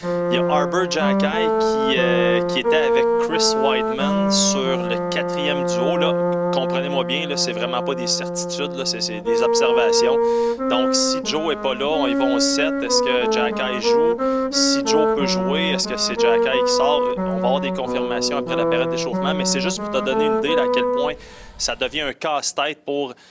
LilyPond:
\new Staff \with { instrumentName = "bassoon" } { \time 4/4 \tempo 4 = 91 f4. g8 a4 f4 | ais4 a4 g4 f4~ | f1~ | f2 ais2 |
c'4 gis4 cis'4. b8 | a8 gis8 ais8 c'8 cis'8 a8 fis4 | gis8 ais8 b4 fis4 b,4 | e4 fis4 gis8 a8 b4 | }